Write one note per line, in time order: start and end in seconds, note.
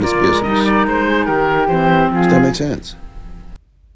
0.00 0.23 A#3
0.00 0.42 F4
0.00 1.06 A#4
0.00 0.42 D5
0.25 0.45 G#3
0.42 0.86 G3
0.42 1.69 D#4
0.42 0.62 D#5
0.65 0.86 D5
0.86 1.28 G#3
0.86 1.25 C5
1.08 1.26 G#4
1.25 1.67 D#3
1.25 2.10 G4
1.25 1.67 A#4
1.67 2.09 E3
1.67 2.53 C4
1.67 2.10 C5
2.10 2.51 F3
2.10 2.55 F4
2.10 2.56 G#4